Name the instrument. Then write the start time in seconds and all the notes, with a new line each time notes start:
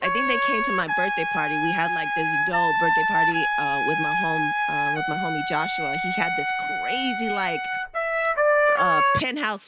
trumpet
0.02 C#5
0.87 G#5
2.52 A5
3.33 G#5
4.95 F#5
7.94 E5
8.36 D5
8.77 C#5